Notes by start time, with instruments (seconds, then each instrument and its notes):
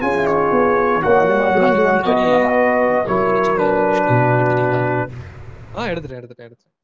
0.00 tuba C#4, trombone F4, horn G#4, trumpet G#5
0.26 trumpet C#5
0.51 tuba B3
1.01 tuba A#3, trombone F#4, horn C#5, trumpet F#5
1.54 tuba F#3
2.04 tuba B3, horn B4, trumpet D#5
3.07 tuba F#3, trombone E4, horn A#4, trumpet C#5
3.56 trombone D4, trumpet B4
4.06 tuba B2, horn F#4